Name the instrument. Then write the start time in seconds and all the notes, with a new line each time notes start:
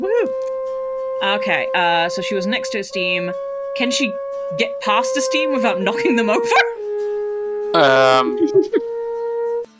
horn
0.00 C5
2.89 C#5
4.83 C5
5.80 A#4
6.75 G#4
8.71 A#4